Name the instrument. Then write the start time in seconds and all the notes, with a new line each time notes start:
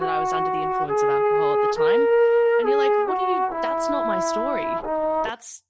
trombone
0.00 F#4
0.88 G#4
1.76 A#4
2.64 G#4
3.07 F#4
3.51 E4
4.84 D#4